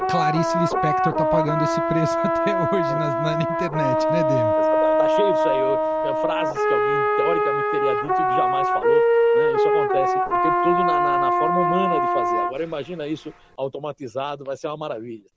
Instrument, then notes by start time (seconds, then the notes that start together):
trombone
0.00 F#4
0.34 E4
0.73 F#4
1.14 D#4
1.47 E4
3.73 D#4
6.55 G#4
8.07 F#4
8.82 A#4
9.54 G#4
9.89 F#4
10.30 F4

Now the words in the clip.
Clarice Lispector está pagando esse preço até hoje na, na, internet, né, Demi? Tá cheio disso aí. Eu, é, frases que alguém teoricamente teria dito e que jamais falou. Né? Isso acontece o tempo todo na, na, na, forma humana de fazer. Agora imagina isso automatizado, vai ser uma maravilha.